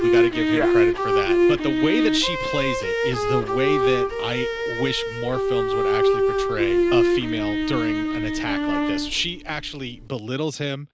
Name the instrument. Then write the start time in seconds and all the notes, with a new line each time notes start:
viola
0.00 F4
0.32 D#4
0.62 F4
0.96 G4
1.26 F4
1.59 D#4
2.21 C5
2.82 A#4
3.13 G#4
3.47 G4
4.10 A#4
5.33 G4
6.57 F4
7.22 D#4
8.46 D4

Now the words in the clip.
We got to give him Yeah. credit for that. But the way that she plays it is the way that I wish more films would actually portray a female during an attack like this. She actually belittles him.